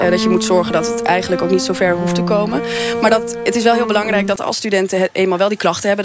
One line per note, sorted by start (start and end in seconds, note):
0.03 0.65 A3
0.65 1.25 A#3
1.25 1.87 C4
1.87 2.49 F3
2.50 3.71 A#3
3.71 4.03 A3
4.06 4.36 G3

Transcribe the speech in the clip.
Dat je moet zorgen dat het eigenlijk ook niet zo ver hoeft te komen. Maar dat, het is wel heel belangrijk dat als studenten eenmaal wel die klachten hebben...